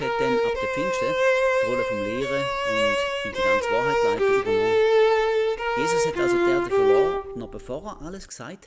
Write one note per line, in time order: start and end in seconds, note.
0.00 0.55 A#4
0.55 2.20 C5
2.20 3.33 C#5
3.34 3.61 C5
3.61 4.17 A#4
4.18 4.45 G4
4.45 5.57 A4
5.57 6.13 A#4
6.15 6.69 F4
6.69 7.25 G4